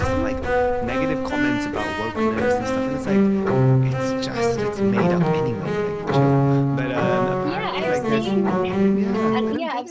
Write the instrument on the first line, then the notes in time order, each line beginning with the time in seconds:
double bass
0.00 C4
0.44 B3
0.89 C4
1.30 D4
1.76 D#4
2.15 A3
2.39 B3
2.61 C4
3.05 G3
3.49 C3
3.92 C4
4.34 A#3
4.56 G#3
4.75 G3
5.00 F3
5.21 D#3
5.65 G#3
6.10 C#3
6.99 F#3
7.82 B3
8.03 A3
8.25 G3
8.49 F#3
8.72 G3
9.13 A3